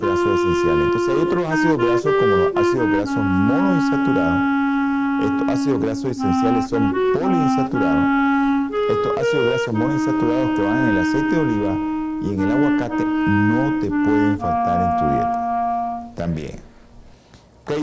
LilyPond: \new Staff \with { instrumentName = "clarinet" } { \time 4/4 \tempo 4 = 119 f'2. dis'8 f'8 | g'4 f'8 dis'8 cis'2~ | cis'1~ | cis'16 c'4 cis'8 fis'8 c'4 cis'8.~ |
cis'4~ cis'16 gis'4 ais'4 dis'8.~ | dis'1~ | dis'8 d'4 dis'2 d'8~ | d'8 ais2.~ ais8 | }